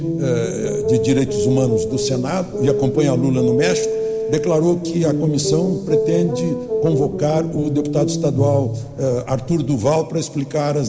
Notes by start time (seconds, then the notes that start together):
0.00 E3
0.41 F#3
0.63 G#3
0.82 A3
1.27 G#3
1.67 A3
1.89 G#3
2.08 F#3
2.52 G#3
2.93 E3
3.35 A3
4.60 F3
4.81 E3
5.02 D3
5.42 G3
5.88 A3
6.27 B3
6.68 A3
6.89 G3
7.11 F#3
7.31 E3
7.54 D3
7.94 E3
8.36 A2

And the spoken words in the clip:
eh, de Direitos Humanos do Senado e acompanha Lula no México, declarou que a comissão pretende convocar o deputado estadual eh, Arthur Duval para explicar as